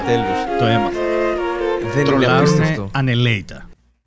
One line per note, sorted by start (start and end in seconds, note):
0.00 0.23 A#3
0.00 0.22 C#4
0.00 0.46 A#4
0.00 0.46 F#5
0.24 0.47 C4
0.24 0.46 D#4
0.46 0.92 C#4
0.46 2.69 F4
0.46 0.69 G#4
0.46 0.91 F5
0.69 0.91 A#4
0.92 1.36 A3
0.92 1.35 C5
0.92 1.38 D#5
1.35 1.81 A#3
1.35 1.58 A#4
1.35 1.59 C#5
1.58 1.80 A4
1.58 1.81 C5
1.82 2.27 A#2
1.82 2.26 A#4
1.82 2.27 C#5
2.26 2.72 F3
2.26 2.70 A4
2.26 2.73 C5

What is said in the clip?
επιτέλους. Το έμαθα. Δεν είναι Τρολάρουν απίστευτο. ανελαίητα.